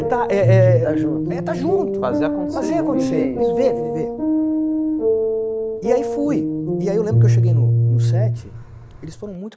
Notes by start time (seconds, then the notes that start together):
0.00 A#3
0.41 A#2
0.85 D#3
1.25 F3
1.67 G3
2.10 D4
2.52 D#4
2.91 C4
3.35 A#3
4.18 D#4
4.99 A3
5.84 A#3
6.26 D#3
6.66 F3
7.10 A#2